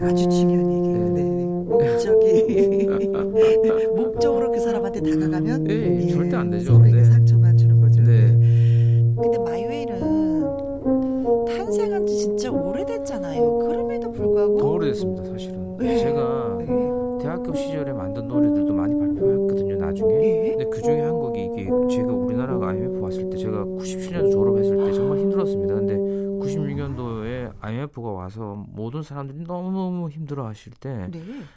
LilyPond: \new Staff \with { instrumentName = "tuba" } { \time 4/4 \tempo 4 = 72 f2 ais8 a8 g4 | a4 ais4 dis4 f4 | ais,2. ais4 | dis'8 cis'8 c'8 ais8 gis4 cis'4 |
ais4 gis4 fis4 ais4 | b4 cis'4 d'4 g4 | a4 ais4 b4 fis4~ | fis4 g2. | }